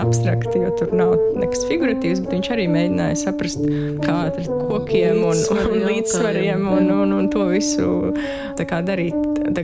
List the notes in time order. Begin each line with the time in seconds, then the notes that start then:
0.00 A#2
0.44 A#3
0.89 A3
1.35 B3
1.79 C4
2.25 C#4
2.64 D4
3.55 D3
3.98 D4
4.22 C#4
4.46 B3
4.87 A3
6.69 D4
8.21 C#4
9.10 D4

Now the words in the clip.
abstrakta, jo tur nav nekas figuratīvs, bet viņš arī mēģināja saprast, kā ar kokiem un, un līdzsvariem un, un, un to visu kā darīt. Tā